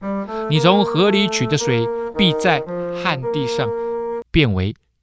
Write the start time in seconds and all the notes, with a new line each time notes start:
0.01 G3
0.27 A3
0.54 A#3
1.05 A3
1.58 A#3
2.13 D#3
2.65 F3
3.21 A#3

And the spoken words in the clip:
你从河里取的水必在。旱地上变为